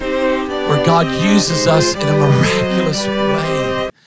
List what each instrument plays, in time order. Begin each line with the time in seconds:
0.00 cello C4, viola D#4, violin G4 C5
0.47 cello B3, viola D4, violin D5
0.97 viola C4, cello C4, violin D#5
1.20 viola D4
1.45 cello G#3, viola D#4, violin C5
1.70 viola F4, violin C5
1.94 cello G3, viola G4, violin B4 D5
2.22 violin D#5
2.42 cello F#3, viola A4, violin C5
2.67 viola C4
2.93 cello G3, viola G4, violin B4 D5
3.40 cello C4, violin C5 D#5